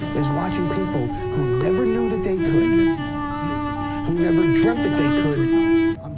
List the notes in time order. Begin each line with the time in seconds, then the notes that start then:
0.00 D4
1.18 F#4
2.37 E4
2.97 D4
4.16 E4
4.75 D4
5.36 E4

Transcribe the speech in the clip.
is watching people who never knew that they could, who never dreamt that they could,